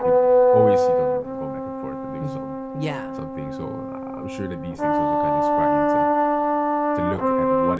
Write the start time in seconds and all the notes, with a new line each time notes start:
0.00 B3
1.20 C4
4.77 D4
7.19 C4